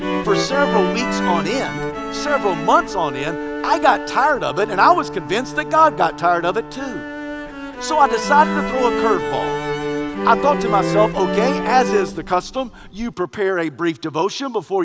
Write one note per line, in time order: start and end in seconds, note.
0.00 0.23 F#3
0.00 0.24 D4
0.00 0.24 F#4
0.00 0.25 B4
0.23 0.47 E3
0.23 0.47 E4
0.23 0.48 G4
0.23 0.48 C#5
0.47 0.97 F#3
0.47 1.92 D4
0.47 0.97 A4
0.47 0.96 D5
0.97 1.46 G3
0.97 1.45 B4
0.97 1.21 E5
1.21 1.33 F#5
1.34 1.45 G5
1.45 1.94 D3
1.45 7.74 A4
1.45 1.93 F#5
1.94 2.89 A3
1.94 2.90 C#4
1.94 2.90 E5
2.89 4.34 D4
2.89 8.71 D4
2.89 8.21 F#5
4.35 6.77 D3
6.77 7.49 D4
7.50 7.74 C#4
7.74 7.98 B3
7.74 8.73 B4
7.98 8.22 A3
8.21 8.70 G3
8.21 9.18 E5
8.70 9.18 A3
8.70 9.20 C#4
8.70 10.15 A4
9.18 10.13 D3
9.18 10.64 D4
9.18 10.15 F#5
10.13 10.38 G3
10.13 11.11 G4
10.13 10.64 B4
10.42 10.65 F#3
10.64 11.14 E3
10.64 11.13 E4
10.64 11.13 C5
11.13 11.64 F#3
11.13 12.10 D4
11.13 11.84 A4
11.13 11.62 D5
11.63 12.14 G3
11.63 12.12 B4
11.84 12.09 G4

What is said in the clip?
for several weeks on end, several months on end, I got tired of it and I was convinced that God got tired of it too. So I decided to throw a curveball. I thought to myself, okay, as is the custom, you prepare a brief devotion before